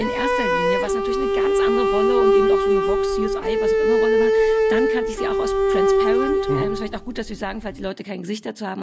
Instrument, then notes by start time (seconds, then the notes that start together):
viola
0.00 B4
0.85 G4
3.42 A4
5.17 G4